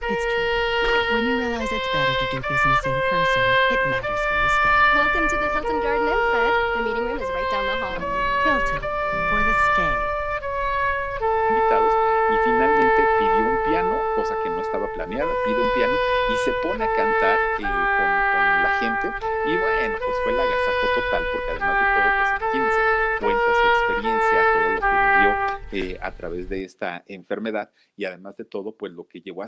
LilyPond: \new Staff \with { instrumentName = "oboe" } { \time 4/4 \tempo 4 = 75 ais'2 c''4 d''8 c''8~ | c''4 d''2 ais'4~ | ais'4 c''4 cis''4 d''4~ | d''4 cis''4 a'2~ |
a'2. b'4~ | b'4 a'4 g'2 | a'4 b'2 g'4 | a'4 ais'4 a'4 g'4 | }